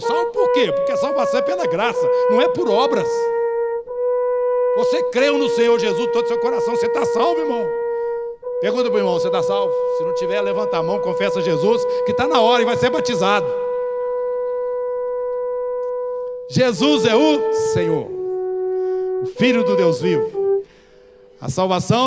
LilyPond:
\new Staff \with { instrumentName = "horn" } { \time 4/4 \tempo 4 = 93 ais'8 b'8 cis''4. b'16 ais'16 b'4 | ais'2 b'2 | ais'1~ | ais'4 b'2.~ |
b'1~ | b'1~ | b'2 a'2 | fis'2 b'4 a'8 g'8 | }